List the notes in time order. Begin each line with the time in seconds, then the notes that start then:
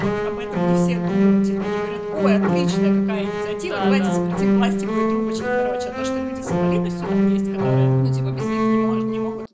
0.00 G#3
0.54 F3
1.07 G3
1.62 G#3
2.17 G3
2.46 F3
2.70 G3
3.24 G#3
3.80 G3
4.06 F3
4.36 G3
4.86 A3
5.41 B3
5.92 C4
6.50 F3
7.06 G3
7.60 C3
8.39 A3